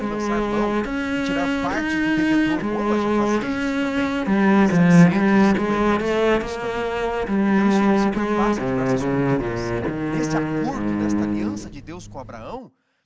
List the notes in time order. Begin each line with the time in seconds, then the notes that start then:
0.00 G#3
0.85 C#4
1.73 D#4
2.61 G#3
3.42 C#4
4.26 G3
4.71 F3
5.12 G3
5.57 G#3
6.00 A3
6.41 A#3
7.27 G3
8.14 G#3
8.59 C3
9.00 C#3
9.39 A#2
9.87 D#3
10.72 G#2